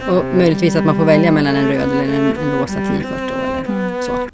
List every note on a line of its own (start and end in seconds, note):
0.00 0.13 C4
0.13 0.45 C3
0.50 1.44 G3
1.44 1.75 A3
1.75 2.05 B3
2.05 2.35 A3
2.35 2.67 B3
2.68 3.00 G3
3.03 3.65 C4
3.65 4.29 B3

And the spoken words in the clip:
Och möjligtvis att man får välja mellan en röd eller en, en rosa t-shirt då eller Mm. så.